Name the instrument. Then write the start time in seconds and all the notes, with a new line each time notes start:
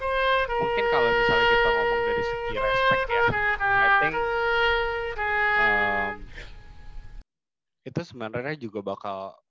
oboe
0.00 C5
0.47 A#4
2.55 C5
3.08 A#4
3.31 G#4
3.59 G4
4.12 A#4
5.16 G#4